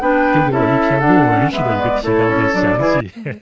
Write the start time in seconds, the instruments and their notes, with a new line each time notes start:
0.00 bassoon B3, clarinet D4, oboe B4, flute G5
0.50 bassoon C#4, clarinet E4, oboe A4, flute E5
0.99 bassoon D4, clarinet D4, flute F#5
1.27 clarinet C#4
1.51 bassoon G#3, clarinet B3, oboe B4, flute E5
1.78 flute D5
2.02 bassoon A3, clarinet E4, oboe A4, flute C#5
2.27 bassoon C#4
2.52 bassoon F#3, clarinet D4, flute D5
2.77 bassoon E3, clarinet E4, oboe G#4